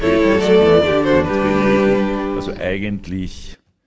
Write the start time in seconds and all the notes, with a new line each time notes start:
0.00 A3 E4 A4 C#5
0.23 G3
0.39 F#3 A3 D5
0.64 E3
0.82 D3 D4 G4
1.04 F#4 C5
1.23 G4 B4
1.29 G3